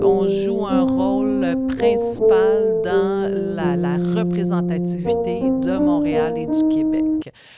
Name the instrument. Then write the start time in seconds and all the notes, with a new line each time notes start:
tuba
0.00 G3
0.69 C4
1.79 A#3
2.19 A3
2.89 G3
3.59 F3
5.05 A#3
5.41 C4
5.76 D4
6.12 A#3
6.47 D#4